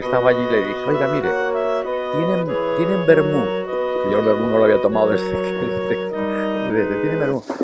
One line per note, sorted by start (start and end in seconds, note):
0.00 0.61 B2
0.00 2.45 F#4
0.00 1.22 B4
0.00 0.92 D#5
0.61 1.23 B3
0.92 1.22 E5
1.22 1.84 A#3
1.22 1.84 C#5
1.22 1.52 F#5
1.53 1.83 E5
1.83 2.45 B3
1.83 3.06 B4
1.83 2.44 D#5
2.45 3.06 E3
2.45 3.07 G#4
2.45 3.66 C#5
3.06 3.67 F#3
3.06 6.11 F#4
3.06 3.65 A#4
3.65 4.92 B3
3.65 4.88 B4
3.65 4.88 D#5
4.90 6.14 F#3
4.90 6.73 A#4
4.90 6.10 C#5
6.10 6.74 G3
6.10 7.33 D#4
6.10 6.71 D#5
6.73 7.34 G#3
6.73 7.34 G#4
6.73 7.34 B4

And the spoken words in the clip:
estaba allí le dije, oiga, mire, ¿tienen, ¿tienen vermú? Que yo el vermú no lo había tomado desde que... Desde, desde- ¿Tienen vermú?